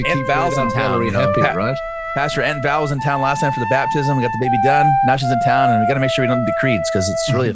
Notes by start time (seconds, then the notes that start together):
0.01 C5
1.13 D5
1.47 E5
2.96 A5
4.43 G5
5.20 F5
5.92 E5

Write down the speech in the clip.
Aunt Val's in town, Gallery you know. happy, Pat- right? Pastor Aunt Val was in town last time for the baptism. We got the baby done. Now she's in town, and we got to make sure we don't do creeds because it's really Mhm.